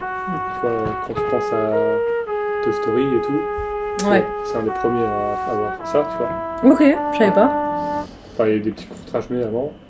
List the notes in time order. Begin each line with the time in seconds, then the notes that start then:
0.00 F#4
1.15 G#4
1.71 A#4
2.26 G#4
4.67 F#4
5.79 E4
6.94 D4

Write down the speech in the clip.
Mm. Tu vois, quand tu penses à Toy Story et tout, Ouais. c'est un des premiers à avoir fait ça, tu vois. Ok, je savais Ouais. pas. Enfin, il y a eu des petits courts mais avant.